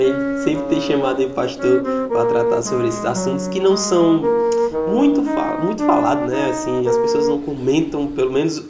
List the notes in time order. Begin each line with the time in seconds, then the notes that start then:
0.00 C#4
0.51 C#3
1.56 C#4
1.83 C4
2.09 A#3
2.64 G#3
3.13 F#3
3.68 G#3
4.20 A#3
4.70 D#3
5.24 D#4
5.77 D4
6.30 D#4
6.84 A#3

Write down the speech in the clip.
gente sempre tem chamado o pastor para tratar sobre esses assuntos que não são muito, fal muito falado, né? Assim, as pessoas não comentam, pelo menos,